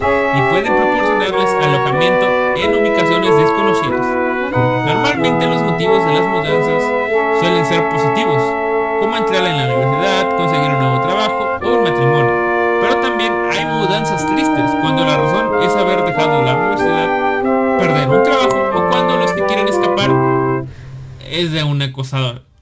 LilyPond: <<
  \new Staff \with { instrumentName = "trumpet" } { \time 4/4 \tempo 4 = 93 e''4 d''4 cis''4 d''4 | e''4 cis''4 b'4 fis''4 | e''1~ | e''2~ e''8 f''4.~ |
f''2 d''2~ | d''4 g''2. | f''2 g''4 e''4 | f''8 e''8 d''2 c''4 | }
  \new Staff \with { instrumentName = "saxophone" } { \time 4/4 gis'8 g'8 fis'8 gis'8 ais'4 b'4~ | b'4 a'4 fis'4 b'8 a'8 | gis'4 a'4 b'4 a'4~ | a'2. c''4~ |
c''2 ais'2~ | ais'2. c''4~ | c''4 ais'8 gis'8 g'2 | c''2 b'4 g'4 | }
  \new Staff \with { instrumentName = "saxophone" } { \time 4/4 cis'4 d'4 fis'2 | e'2~ e'8. cis'16 dis'4 | b4 cis'4 b4 cis'4~ | cis'2. c'4~ |
c'2 f'2~ | f'4 dis'2.~ | dis'4 d'2 c'4~ | c'4 a'4 g'8 f'8 e'4 | }
  \new Staff \with { instrumentName = "tuba" } { \time 4/4 cis'4 b4 fis4 b4 | gis4 a4 b4 b,4 | e4 a4 gis4 a4~ | a1~ |
a2 ais2~ | ais4 dis4 dis'8 d'8 c'8 ais8 | gis4 ais4 b4 c'8 b8 | a8 g8 f4 g4 c4 | }
>>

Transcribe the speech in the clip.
y pueden proporcionarles alojamiento en ubicaciones desconocidas. Normalmente los motivos de las mudanzas suelen ser positivos, como entrar en la universidad, conseguir un nuevo trabajo o un matrimonio. Pero también hay mudanzas tristes, cuando la razón es haber dejado la universidad, perder un trabajo o cuando los que quieren escapar es de un acosador.